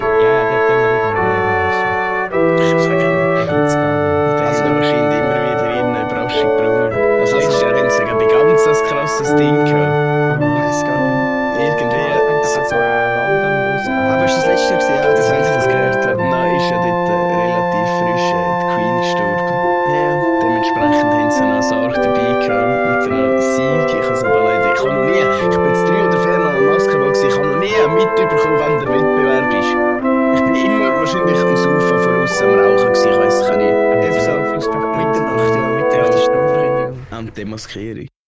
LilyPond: <<
  \new Staff \with { instrumentName = "trumpet" } { \time 4/4 \tempo 4 = 52 cis''4 d''4 e''4 fis''4~ | fis''2 e''8 d''8 cis''4 | fis''4 a''2 g''4~ | g''2 a''2~ |
a''2. g''8 f''8 | e''4 f''8 e''8 d''2 | c''4 d''4 e''4 d''4~ | d''4 e''4 cis''2 | }
  \new Staff \with { instrumentName = "horn" } { \time 4/4 a'2 b'8 cis''8 d''4~ | d''4. cis''8 b'4 a'4~ | a'4 d''2. | c''1~ |
c''2 d''2 | c''2. b'4 | a'4 g'8 f'8 e'4 a'4 | g'8 f'8 e'2. | }
  \new Staff \with { instrumentName = "trombone" } { \time 4/4 e'4 fis'4 g'4 a'4~ | a'4 d'4 e'2 | d'4 f'2. | e'8 d'8 e'4 f'2~ |
f'2. g'4~ | g'4 f'8 g'8 a'4 g'4 | e'4 d'4 c'2 | b2 a4 b4 | }
  \new Staff \with { instrumentName = "tuba" } { \time 4/4 a4 fis4 e4 d4 | d'8 cis'8 b8 a8 gis4 a4 | d4 d'8 c'8 ais8 a8 ais8 g8 | c'8 ais8 a8 g8 f2~ |
f4 f'8 e'8 d'8 c'8 b4 | c'8 b8 a8 g8 f4 g4 | a4 b4 c'4 f4 | g4 gis4 a2 | }
>>